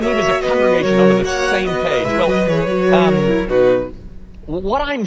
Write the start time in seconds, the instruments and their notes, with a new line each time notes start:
0.00 cello A#3, viola F#4, violin C#5 E5
0.41 cello B3, violin B4 D#5
0.81 cello F#3, violin A#4 C#5
1.23 cello A#3, violin C#5 F#5
1.64 cello B3, violin B4 D#5
1.85 cello A#3
2.04 cello G#3, viola E4, violin E5
2.23 cello F#3, viola F#4, violin D#5
2.46 cello E3, viola G#4, violin C#5
2.65 cello F#3, viola F#4
3.07 violin A#4
3.27 viola E4
3.48 cello B2, viola D#4, violin F#4 B4